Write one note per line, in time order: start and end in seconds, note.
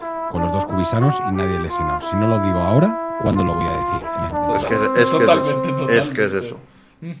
0.00 0.33 E4
0.35 0.68 D4
0.68 1.00 E4
1.00 1.33 F#4
1.34 1.67 G4
1.68 2.01 F4
2.01 3.35 E4
3.35 4.01 F4
4.02 4.31 E4
4.31 4.64 D4
4.68 6.02 C4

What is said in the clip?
con los dos cubisanos y nadie lesionado. Si no lo digo ahora, ¿cuándo lo voy a decir? En esta temporada? Es que es, es que es Totalmente, eso. Es que es totalmente. eso.